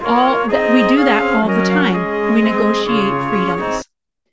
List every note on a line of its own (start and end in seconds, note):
0.00 0.50 A#3
0.00 0.48 F4
0.00 0.45 A#4
0.00 0.49 C#5
0.45 0.98 C4
0.45 0.96 D#4
0.45 1.41 G#4
0.45 0.96 D#5
0.96 1.19 C#4
0.96 1.42 C#4
0.96 1.44 F5
1.19 1.42 C4
1.42 1.90 F#3
1.42 2.40 C#4
1.42 1.91 A#4
1.42 1.69 D#5
1.69 1.80 F5
1.80 1.92 F#5
1.91 2.86 G#3
1.91 3.81 G#4
1.91 2.85 D#5
2.40 2.86 C4
2.85 3.34 C#3
2.85 3.58 F4
2.85 3.80 C#5
3.34 3.58 C#4
3.59 3.82 C4
3.59 3.82 D#4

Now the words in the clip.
all that we do that all the time. We negotiate freedoms.